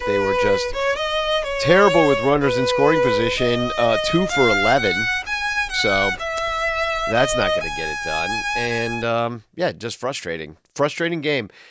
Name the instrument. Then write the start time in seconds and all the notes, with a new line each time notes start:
violin
0.00 B4
0.73 C#5
0.95 D#5
1.43 C#5
2.41 B4
3.37 D#5
4.29 F5
4.76 F#5
5.26 G#5
5.69 F#5
6.19 E5
7.14 D#5
7.61 G#5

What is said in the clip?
They were just terrible with runners in scoring position. Uh, two for 11, so that's not going to get it done. And um, yeah, just frustrating, frustrating game.